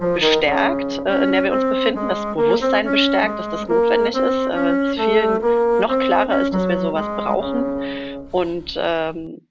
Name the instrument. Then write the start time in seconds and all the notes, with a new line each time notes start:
bassoon
0.00 F3
0.20 D#3
0.44 C#3
1.05 C#4
1.49 C4
1.94 G#3
2.36 A#3
2.60 C4
2.83 C#4
3.23 G#3
3.68 A#3
4.13 C4
4.52 C#4
4.97 A3
5.41 A#3
5.87 C4
6.28 C#4
6.52 F#3
6.93 G#3
7.37 C#3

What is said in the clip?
bestärkt, äh, in der wir uns befinden, das Bewusstsein bestärkt, dass das notwendig ist, äh, es vielen noch klarer ist, dass wir sowas brauchen. Und ähm,